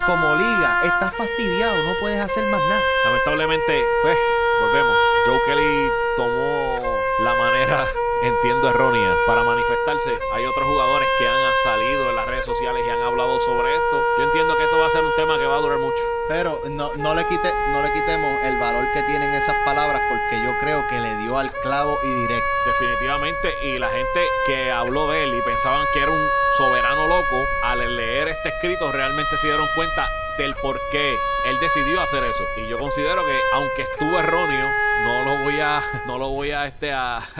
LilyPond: \new Staff \with { instrumentName = "oboe" } { \time 4/4 \tempo 4 = 53 f'4 ais'4 c''4 ais'4~ | ais'2 c''4 ais'4~ | ais'4 c''2 ais'4~ | ais'2. gis'4~ |
gis'2. cis''4~ | cis''4 c''4 cis''2~ | cis''4 dis''2 cis''4~ | cis''4 c''4 gis'2 | }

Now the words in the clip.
Como liga, estás fastidiado, no puedes hacer más nada. Lamentablemente, pues, volvemos. Joe Kelly tomó la manera, entiendo, errónea para manifestarse. Hay otros jugadores que han salido en las redes sociales y han hablado sobre esto. Yo entiendo que esto va a ser un tema que va a durar mucho. Pero no, no, le quite, no le quitemos el valor que tienen esas palabras porque yo creo que le dio al clavo y directo. Definitivamente. Y la gente que habló de él y pensaban que era un soberano loco, al leer este escrito realmente se dieron cuenta del por qué él decidió hacer eso. Y yo considero que, aunque estuvo erróneo, no lo voy a, no lo voy a, este, a,